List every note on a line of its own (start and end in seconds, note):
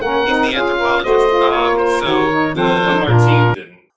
0.00 0.25 A#3
0.00 0.27 C#4
0.00 0.53 A#4
0.00 0.51 F#5
0.26 0.52 C4
0.26 0.52 D#4
0.53 1.04 C#4
0.53 1.03 F4
0.53 0.77 G#4
0.53 1.03 F5
0.77 1.02 A#4
1.03 1.55 A3
1.03 1.28 F#4
1.03 1.52 C5
1.03 1.51 D#5
1.28 2.03 F4
1.51 2.03 A#3
1.51 2.54 A#4
1.51 1.76 C#5
1.76 2.02 C5
2.03 2.54 D#3
2.03 2.28 F#4
2.03 2.55 C#5
2.31 2.55 D#4
2.55 3.05 F3
2.55 2.80 C4
2.55 3.05 A4
2.55 3.07 C5
2.82 2.93 C#4
2.93 3.06 D#4
3.05 3.54 A#2
3.05 3.54 D4
3.05 3.54 F4
3.05 3.54 A#4